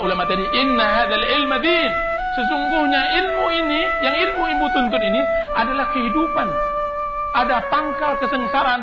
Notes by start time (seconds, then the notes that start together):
0.01 D5
1.63 E5
2.17 F#5
3.26 E5
4.34 F#5
4.89 E5
5.46 D5
7.60 C#5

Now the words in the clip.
ulama tadi? Inna hadzal ilma din. Sesungguhnya ilmu ini, yang ilmu ibu tuntut ini adalah kehidupan. Ada pangkal kesengsaraan